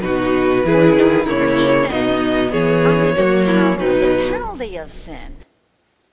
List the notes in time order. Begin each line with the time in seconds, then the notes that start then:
0.00 B2 D#4 F#4 B4
0.64 E3 E4 G#4
0.95 D#3
1.25 C#3 A#3 E4 C#5
1.89 B2 B3 D#4 D#5
2.51 E3 G#4 C#5
3.16 F#3 A#3 F#4
3.46 E4
3.77 B2 F#3 D#4 B4